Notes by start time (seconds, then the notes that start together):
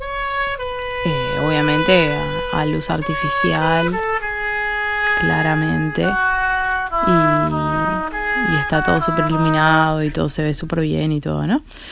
0.00 C#5
0.58 B4
3.01 C#5
3.60 B4
3.92 A4
4.20 G#4
6.01 F#4
6.90 E4
7.50 D#4
8.12 G#4
8.72 F#4
8.99 E4
9.30 D#4